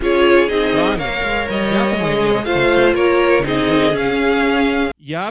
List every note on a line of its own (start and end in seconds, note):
0.00 0.48 C#4
0.00 0.48 F4
0.00 0.97 G#4
0.00 0.49 C#5
0.48 0.96 C4
0.48 0.97 D#4
0.48 0.98 D#5
0.96 1.21 A#3
0.96 1.95 A#4
0.96 2.45 C#5
0.96 1.48 F5
1.23 1.47 G#3
1.49 1.96 G3
1.49 2.44 D#5
1.96 2.45 G#3
1.96 2.45 G#4
2.44 2.94 A3
2.44 3.42 F4
2.44 2.94 C5
2.44 2.93 F5
2.94 3.43 A#3
2.94 3.43 A#4
2.94 3.44 C#5
3.42 3.93 C4
3.42 3.91 D#4
3.42 4.92 G#4
3.42 3.96 D#5
3.92 4.90 C#4
3.92 4.91 C#4
3.92 4.92 F5